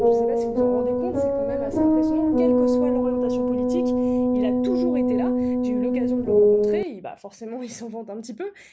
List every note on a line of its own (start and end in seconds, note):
0.00 0.55 A#3
0.55 1.13 B3
1.13 1.72 C#4
1.75 2.32 D#4
2.32 6.25 B3
6.26 6.83 G#3